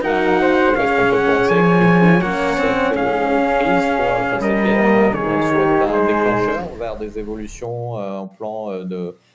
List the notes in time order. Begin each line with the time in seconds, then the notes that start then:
0.00 D#4 F#4 A#4 F#5
0.40 C5
0.75 C#4 G#4 C#5 F5
1.12 F#5
1.48 F3 G#5
2.20 A#3 C#4 F#5
2.57 C4
2.94 C#4 G#4 F5
4.39 G3 A#4 D#5
4.78 A#3
5.12 D#3 D#4 G#4 C#5
5.51 G4
5.86 G#3 G#4
5.92 C5